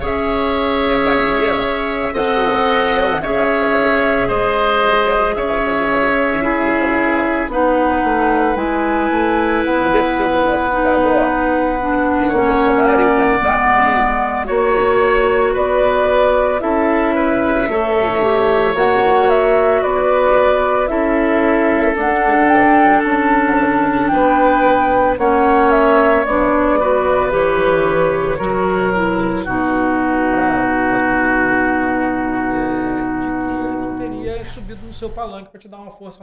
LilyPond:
<<
  \new Staff \with { instrumentName = "flute" } { \time 4/4 \tempo 4 = 56 e''2 fis''4 e''4 | dis''4 e''2 fis''4 | gis''4 fis''2.~ | fis''4. cis''4 d''4 e''8~ |
e''4. fis''8 e''8 d''4 e''8~ | e''8 fis''8 g''8 a''4 g''4 fis''8 | e''8 d''4 cis''4. b'4~ | b'1 | }
  \new Staff \with { instrumentName = "oboe" } { \time 4/4 cis''2 dis''4 cis''4 | c''4 cis''4 gis'4 b'4~ | b'2.~ b'8 cis''8 | d''4. cis''4 b'4 a'8 |
b'8 cis''2 b'4 a'8~ | a'2~ a'8 b'4 cis''8~ | cis''4 b'4. ais'4 fis'8~ | fis'1 | }
  \new Staff \with { instrumentName = "clarinet" } { \time 4/4 gis'2 a'4 gis'4~ | gis'2 e'4 dis'4 | e'2 dis'4 d'8 cis'8~ | cis'8 b4 fis'2 e'8~ |
e'8 a'8 g'8 fis'2 e'8~ | e'8 d'2. cis'8~ | cis'8 d'8 fis'8 g'4 fis'8 e'8 dis'8~ | dis'1 | }
  \new Staff \with { instrumentName = "bassoon" } { \time 4/4 cis'2 c'4 cis'4 | gis4 cis'2 b8 a8 | gis8 a8 b2~ b8 ais8~ | ais8 gis4 ais4 b4 cis'8~ |
cis'8 a4 ais4 b4 cis'8~ | cis'8 d'4 cis'4 b4 ais8~ | ais8 b4 e4 fis4 b,8~ | b,1 | }
>>